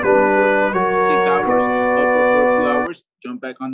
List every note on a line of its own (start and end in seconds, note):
0.00 0.72 G3
0.00 0.74 D4
0.00 0.71 B4
0.00 0.73 B4
0.72 1.44 F#3
0.72 2.87 F#4
0.72 1.44 A#4
0.72 1.44 C#5
1.44 2.87 B3
1.44 2.87 B4
1.44 2.87 D5